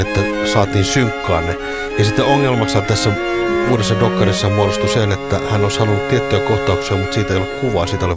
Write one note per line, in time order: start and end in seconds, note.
0.00 0.62 G#3
0.00 0.63 D#4
0.00 0.63 C5
0.00 0.32 G#5
0.32 0.63 F#5
0.63 1.88 C#4
0.63 1.91 C#4
0.63 3.15 G#4
0.63 1.58 F5
1.58 1.89 F#5
1.89 2.53 C4
1.89 2.52 D#4
1.89 2.51 G#5
2.51 2.84 C#4
2.51 3.76 F5
2.85 3.17 C4
2.85 3.14 D#4
3.14 3.46 A#3
3.14 3.76 F4
3.14 4.40 C#5
3.46 3.77 G#3
3.76 4.37 F#3
3.76 4.38 A#4
3.76 5.01 D#5
4.37 4.99 G#3
4.37 8.13 G#4
4.37 5.00 C5
5.00 6.87 C#3
5.00 7.81 C#5
5.00 8.13 F5
6.87 7.49 C#4
7.53 8.13 C#3
7.83 8.13 B4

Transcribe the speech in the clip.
että saatiin synkkaan ne. Ja sitten ongelmaksi tässä uudessa dokkarissa muodostui sen, että hän olisi halunnut tiettyjä kohtauksia, mutta siitä ei ollut kuvaa, siitä oli